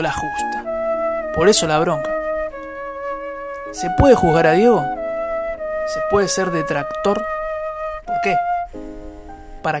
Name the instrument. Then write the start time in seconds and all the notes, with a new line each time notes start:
flute
0.00 G#5
0.64 E5
1.21 D#5
1.53 E5
1.69 F#5
1.88 D#5
2.51 C#5
3.74 F#5
4.95 E5
5.57 D#5
6.19 C#5
6.78 D#5
8.06 F5